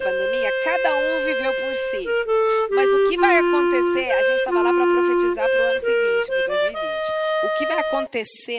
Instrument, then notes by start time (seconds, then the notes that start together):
clarinet
0.00 C5
2.04 A#4
2.25 A4
2.68 G4
3.14 F4
4.05 C5
4.48 F4
5.36 C5
5.82 A#4
6.28 C5
6.48 D5
6.73 D#5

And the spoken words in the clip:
pandemia, cada um viveu por si. Mas o que vai acontecer, a gente estava lá para profetizar para o ano seguinte, para 2020. O que vai acontecer